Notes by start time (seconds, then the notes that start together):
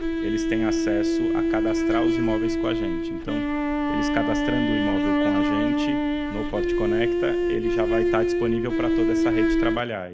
0.00 E4
3.26 D4
6.53 F4
8.68 E4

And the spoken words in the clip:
eles têm acesso a cadastrar os imóveis com a gente. Então, eles cadastrando o imóvel com a gente no Porte Conecta, ele já vai estar disponível para toda essa rede trabalhar.